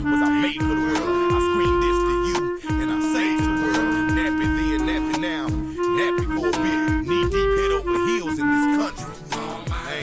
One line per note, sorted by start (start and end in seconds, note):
0.00 0.52 D4
0.53 1.02 D#4
1.02 2.59 F4
2.63 5.75 D#4
5.75 6.26 F4
6.26 6.39 D#4
6.40 6.52 F4
6.52 7.04 D#4
7.05 7.29 F4
7.29 7.82 G4
7.83 8.22 F4
8.22 8.35 D#4
8.36 8.88 D4